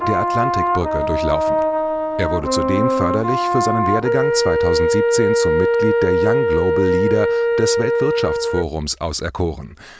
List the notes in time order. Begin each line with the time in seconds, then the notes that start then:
0.00 F4
0.83 D#4
2.42 C4
3.22 F4
4.04 A#4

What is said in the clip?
der Atlantikbrücke durchlaufen er wurde zudem förderlich für seinen Werdegang 2017 zum Mitglied der Young Global Leader des Weltwirtschaftsforums auserkoren.